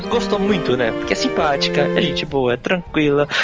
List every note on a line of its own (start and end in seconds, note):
0.00 0.38 G3
0.00 0.38 A#3
0.00 0.76 G4
0.00 0.77 D#5
0.38 0.76 A3
0.38 0.74 C4
0.74 1.53 A#3
0.74 1.11 D4
0.74 1.14 F4
0.74 1.52 D5
1.13 1.51 D#4
1.13 1.52 G4
1.52 2.28 F3
1.52 2.28 F4
1.52 2.27 A4
1.52 2.27 C5